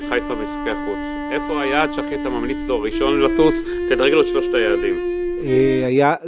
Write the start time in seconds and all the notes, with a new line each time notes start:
0.00 D4
2.92 E4
3.65 F4
5.46 D#4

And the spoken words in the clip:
את חיפה במשחקי החוץ. איפה היעד שהכי אתה ממליץ לו ראשון לטוס? תדרג לו את שלושת היעדים. אה, היה,